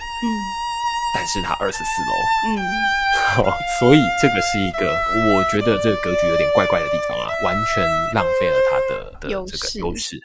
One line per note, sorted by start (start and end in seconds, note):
0.00 1.71 A#5
1.72 2.56 A5
2.56 3.42 G5
3.44 4.73 F5
4.73 5.59 E5
5.60 7.27 D5
7.27 8.13 E5
8.16 9.02 C5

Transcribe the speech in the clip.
嗯，但是它二十四楼， 嗯，所以这个是一个我觉得这个格局有点怪怪的地方啊，完全浪费了它的的这个优势。